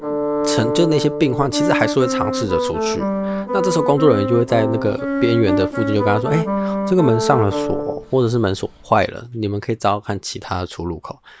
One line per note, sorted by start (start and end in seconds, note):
0.00 1.49 D3
1.50 1.97 D4
1.97 2.47 C4
2.47 2.72 B3
2.72 2.96 A3
2.98 3.46 G3
3.46 3.95 B3
3.95 4.44 C4
4.47 4.96 C3
4.96 5.45 C#4
5.45 5.70 D4
5.72 5.97 C#4
5.97 6.22 B3
6.23 6.44 A3
6.44 6.94 G3
6.96 7.46 A3
7.49 7.98 D3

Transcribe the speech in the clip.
城就那些病患，其实还是会尝试着出去。那这时候工作人员就会在那个边缘的附近就跟他说：“哎，这个门上了锁，或者是门锁坏了，你们可以找找看其他的出入口。”